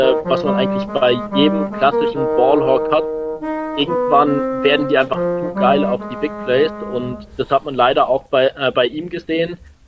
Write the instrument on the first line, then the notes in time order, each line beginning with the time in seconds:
bassoon
0.00 D#3
0.24 F3
0.43 G3
0.86 G#3
1.30 G3
1.70 G#3
1.90 A#3
2.14 D#3
3.40 D#4
3.86 B3
4.24 C4
5.14 F3
5.54 G3
5.98 G#3